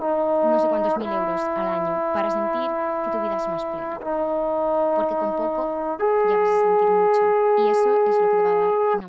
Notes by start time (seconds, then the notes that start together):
0.00 D#4
1.00 E4
4.00 D#4
5.99 G#4